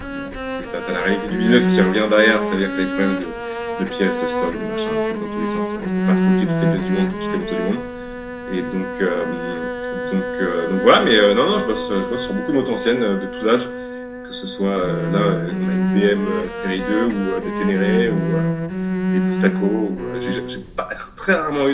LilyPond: \new Staff \with { instrumentName = "cello" } { \time 4/4 \tempo 4 = 93 cis'8 c'8 ais4 fis4 gis4 | cis'4 ais4 b4 a4 | gis4 fis4 e8 fis8 gis8 a8 | b1~ |
b1~ | b2. e4 | fis4 gis8 ais8 b8 ais8 gis8 fis8 | e4 fis2 b,4 | }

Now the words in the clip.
comment T'as as la réalité du business qui revient derrière. Ça veut dire que t'as des problèmes de, de pièces, de stock, de machin, de trucs dans tous les sens. Tu peux pas stocker toutes les pièces du monde pour toutes les motos du monde. Et donc, euh, donc, euh, donc voilà, mais euh, non, non, je bosse, je bosse sur beaucoup de motos anciennes de tous âges, que ce soit là, on a une BM série 2 ou des Ténéré ou des Pultaco. Ou, j'ai, pas, très rarement eu